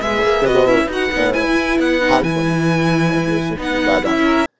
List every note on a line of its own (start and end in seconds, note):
0.00 0.22 G#3
0.00 0.45 G#4
0.00 4.24 B4
0.00 0.45 E5
0.22 0.44 A#3
0.45 0.68 B3
0.45 0.66 F#4
0.45 0.66 D#5
0.66 0.87 C#4
0.66 0.89 E4
0.66 0.88 E5
0.87 1.09 D#4
0.87 1.09 F#4
0.87 1.33 F#5
1.09 1.33 B3
1.09 1.32 D#4
1.33 2.00 E4
1.33 1.78 E4
1.33 1.77 G#5
1.78 2.22 B3
1.78 2.23 F#5
2.00 2.22 D#4
2.22 3.57 E3
2.22 3.56 E4
2.22 3.57 G#5
3.58 4.03 B3
3.58 4.02 D#4
3.58 4.04 F#5
4.03 4.46 C#4
4.03 4.46 E4
4.03 4.46 E5
4.24 4.46 A#4